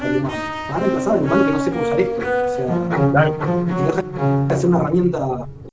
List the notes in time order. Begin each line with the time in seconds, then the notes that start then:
0.00 D4
0.29 D#4
0.75 C4
1.25 C#4
1.71 A#3
2.23 B3
2.68 F3
2.96 C#3
3.17 D#3
3.45 F3
3.69 F#3
4.17 C#3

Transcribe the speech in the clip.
al humano, va a reemplazar al humano que no sepa usar esto. O sea, Claro. que deja de ser una herramienta